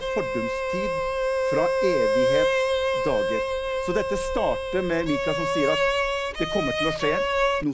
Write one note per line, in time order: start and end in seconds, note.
0.00 5.06 C5
5.06 6.33 C#5
6.35 6.98 D#5
6.99 7.63 C#5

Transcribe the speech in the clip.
fordumstid, fra evighetsdager. Så dette starter med Mika som sier at det kommer til å skje noe